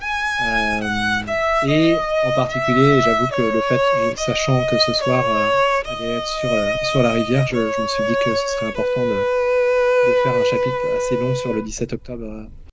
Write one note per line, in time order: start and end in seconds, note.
0.00 0.81 G#5
0.81 1.22 F#5
1.27 1.67 E5
1.67 2.48 D#5
2.48 3.31 E5
3.31 4.14 C#5
4.17 5.00 D#5
5.00 5.84 C#5
5.84 7.50 D#5
7.53 8.74 C#5
8.74 11.66 B4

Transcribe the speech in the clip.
Euh, et en particulier, j'avoue que le fait, sachant que ce soir euh, allait être sur la, rivière, je, me suis dit que ce serait important de, de faire un chapitre assez long sur le 17 octobre euh,